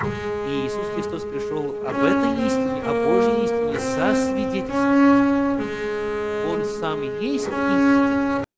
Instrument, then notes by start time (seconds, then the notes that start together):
double bass
0.01 G#3
1.90 C#4
2.36 C4
2.82 A#3
3.77 C4
4.68 C#4
5.58 G#3
7.50 C#4